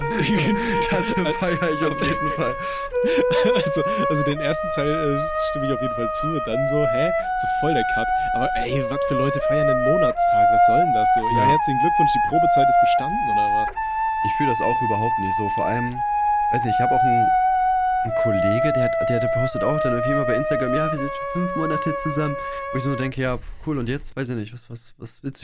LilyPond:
\new Staff \with { instrumentName = "flute" } { \time 4/4 \tempo 4 = 83 ais'2 cis''2 | b'4 cis''4 dis''2~ | dis''4 e''4 fis''2 | cis''4 dis''4 f''4 fis''8 ais''8 |
gis''4 f''4 gis''4 a''4~ | a''2 gis''4 fis''4~ | fis''4 e''2 dis''4~ | dis''4 cis''2. | }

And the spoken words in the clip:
das feiere ich auf Also- jeden Fall. also, also den ersten Teil äh, stimme ich auf jeden Fall zu und dann so, hä? So voll der Cut. Aber ey, was für Leute feiern einen Monatstag? Was soll denn das so? Ja, Ja. herzlichen Glückwunsch, die Probezeit ist bestanden oder was? Ich fühle das auch überhaupt nicht so. Vor allem, weiß nicht, ich habe auch einen, einen Kollege, der hat, der, der postet auch dann irgendwie immer bei Instagram, ja, wir sind jetzt schon fünf Monate zusammen, wo ich nur denke, ja, cool, und jetzt, weiß ich nicht, was, was, was willst